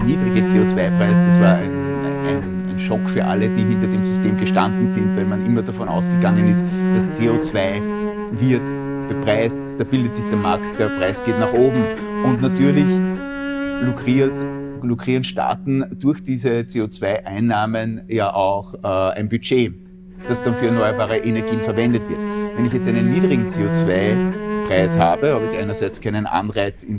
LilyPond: \new Staff \with { instrumentName = "cello" } { \time 4/4 \tempo 4 = 74 fis4 f4 cis4 fis4~ | fis2.~ fis16 f8.~ | f16 fis8 dis8 gis4 cis4.~ cis16~ | cis16 gis4 cis'8 b8 a8 gis8 fis8.~ |
fis16 cis'4 cis4 fis4.~ fis16~ | fis1~ | fis4 b4 a4 gis4 | fis4 e8 fis8 gis8 e8 a4 | }